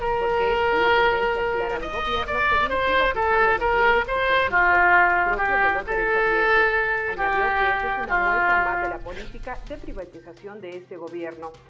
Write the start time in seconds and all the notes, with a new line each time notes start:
0.00 A#4
1.81 D#5
2.26 D5
2.69 C5
3.15 A4
3.59 A#4
4.07 C5
4.50 F4
5.36 G4
5.86 A4
7.16 G4
8.09 F4